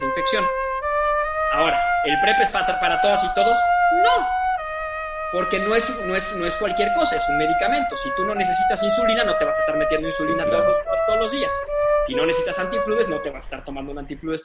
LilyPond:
\new Staff \with { instrumentName = "flute" } { \time 4/4 \tempo 4 = 144 c''2 d''4 dis''4 | f''4 g''4 fis''2 | f''2 fis''4 dis''4~ | dis''1 |
f''2. cis''4 | fis''4 e''4 dis''2 | cis''4 d''4 e''4 cis''4 | d''4 b'4 cis''2 | }